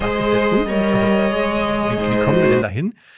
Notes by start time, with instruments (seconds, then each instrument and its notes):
0.00 cello G#3, viola G#4, violin C5 D#5
0.65 cello G3, viola A#4, violin C#5
1.31 cello G#3, viola G#4
1.97 cello G#2, violin C5
2.30 viola F#4